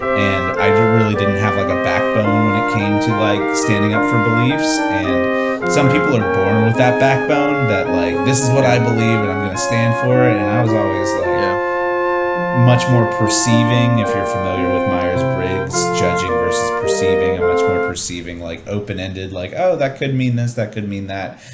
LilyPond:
<<
  \new Staff \with { instrumentName = "trumpet" } { \time 4/4 \tempo 4 = 107 e''4 f''4 d''4 dis''4 | f''4 g''4 f''8 dis''8 f''4 | g''4 dis''4 f''4 g''4 | gis''4 f''4 gis''4. fis''8 |
f''8 fis''8 gis''4 fis''8 gis''8 ais''4 | a''1~ | a''4 g''2. | f''4 d''4 dis''4 f''4 | }
  \new Staff \with { instrumentName = "horn" } { \time 4/4 c''2 d''4 c''4 | ais'1~ | ais'4 c''4 gis'4 ais'4 | gis'1~ |
gis'4 cis''4. c''8 cis''8 c''8~ | c''1 | d''2 c''4. ais'8 | a'4 ais'2 a'4 | }
  \new Staff \with { instrumentName = "trombone" } { \time 4/4 g'4 a'4 g'2 | f'4 dis'8 f'8 g'4 f'4 | dis'8 d'8 g'4 c'4 cis'4 | dis'4 cis'4 dis'8 cis'8 dis'4 |
cis'4 f'4 fis'4 g'4 | f'1~ | f'2. e'4 | f'2 ais4 c'4 | }
  \new Staff \with { instrumentName = "tuba" } { \time 4/4 c'4 a4 b4 c'4 | d'4 dis'2 d'4 | dis'4 c'4 f4 ais4 | c'4 cis'4 c'2 |
cis'2 dis'4 e'4 | f'2 f4 f'8 e'8 | d'8 c'8 ais4 c'4 c4 | f4 ais4 g4 a4 | }
>>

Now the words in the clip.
and I really didn't have like a backbone when it came to like standing up for beliefs and some people are born with that backbone that like this is what I believe and I'm going to stand for it. And I was always like yeah. much more perceiving if you're familiar with myers-briggs judging versus perceiving i'm much more perceiving like open-ended like oh that could mean this that could mean that.